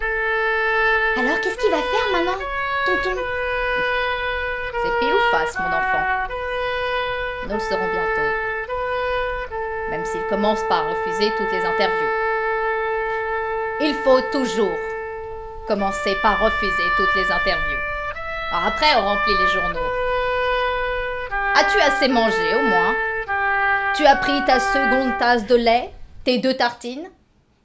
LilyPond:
\new Staff \with { instrumentName = "oboe" } { \time 4/4 \tempo 4 = 76 a'2 b'4 cis''4 | b'2 ais'4 fis'4 | b'4. a'4. b'4 | a'1~ |
a'1 | d''2. e''4 | d''4 b'2 g'4 | a'4. g'4 fis'8 g'4 | }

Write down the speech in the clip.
Alors, qu'est-ce qu'il va faire maintenant, tonton? C'est pile ou face, mon enfant. Nous le saurons bientôt. Même s'il commence par refuser toutes les interviews. Il faut toujours commencer par refuser toutes les interviews. Après, on remplit les journaux. As-tu assez mangé au moins? Tu as pris ta seconde tasse de lait Tes deux tartines?